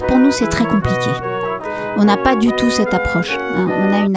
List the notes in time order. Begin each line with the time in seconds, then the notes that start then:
0.00 B3 D#4 F#4 B4
0.39 E3 E4 G#4
0.61 A#4 C#5
0.81 B2 F#4 B4 D#5
1.20 F#3 A#4 C#5
1.44 E4
1.60 G#3 D#4 G#4 B4
2.03 A#3 C#4 F#4 C#5
2.45 B3 D#5
2.83 G#3 G#4 F5
3.26 A#3 C#4 F#4 F#5
3.66 B3 D4 D#5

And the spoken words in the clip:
pour nous, c'est très compliqué. On n'a pas du tout cette approche. Hein. On a une